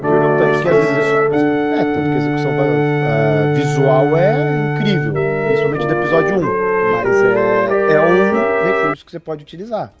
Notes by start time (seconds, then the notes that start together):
0.00 D3 A3 F#4 D5
0.65 A3 C#4 A4 E5
1.29 D4 F#5
1.95 D3
5.12 G3 A#4 E5
5.44 A3
5.73 A#3 F4 D5
6.09 G4
6.38 F#3 A4 C5
7.02 G3 G4 A#4
7.32 A4 C5
7.66 G4 A#4 D5
8.31 C#4 E5